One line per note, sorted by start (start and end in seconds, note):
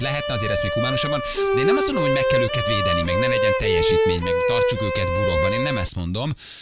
0.00 1.35 D5
1.35 1.91 G4
1.92 2.48 C5
2.48 3.04 D5
3.05 3.61 C5
3.62 4.18 A4
4.21 4.74 B4
4.74 5.86 C5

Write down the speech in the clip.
Lehetne azért ezt még humánusabban, de én nem azt mondom, hogy meg kell őket védeni, meg ne legyen teljesítmény, meg tartsuk őket burokban. Én nem ezt mondom.